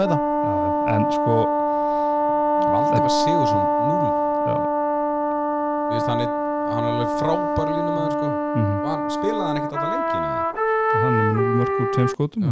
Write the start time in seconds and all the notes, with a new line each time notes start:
0.00 D4
9.73 E4
10.56 A4
11.36 G4